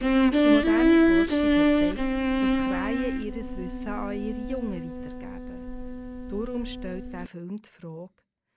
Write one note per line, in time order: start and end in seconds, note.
0.01 0.32 C4
0.32 0.63 D4
0.63 1.27 E4
1.29 1.94 D4
1.96 3.24 C4
3.24 7.26 B3